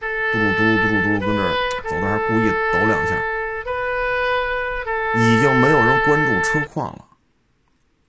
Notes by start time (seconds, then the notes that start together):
0.01 A4
1.20 B4
1.83 A4
3.65 B4
4.85 A4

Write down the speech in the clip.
嘟噜嘟噜嘟噜嘟噜跟这儿走道还故意抖两下，已经没有人关注车况了，